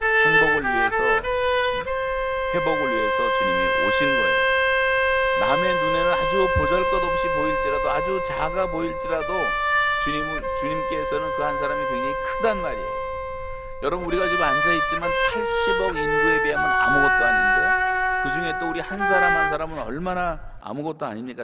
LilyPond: \new Staff \with { instrumentName = "oboe" } { \time 4/4 \tempo 4 = 98 a'4 g'8 a'8 b'4 c''4~ | c''1~ | c''1~ | c''2. d''4~ |
d''4 c''2.~ | c''2. d''4~ | d''8 c''8 ais'4 a'4 fis'4~ | fis'2. g'4 | }